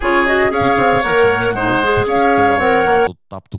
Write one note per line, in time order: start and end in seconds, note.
0.00 0.50 C#3
0.00 0.27 F4
0.00 0.51 G#4
0.00 0.26 C#5
0.26 0.50 F#4
0.26 0.52 D#5
0.50 0.76 C#4
0.50 1.01 G#4
0.50 1.54 C#5
0.50 1.02 F5
0.77 1.03 C4
1.02 1.53 A#3
1.02 1.54 A#4
1.02 2.06 F#5
1.53 2.05 G#3
1.53 1.82 D#4
1.53 2.06 C5
1.82 2.60 G#4
2.06 2.57 C#4
2.06 3.07 C#5
2.06 2.58 F5
2.58 2.84 C4
2.58 3.07 A#4
2.58 3.07 F#5
2.85 3.07 A#3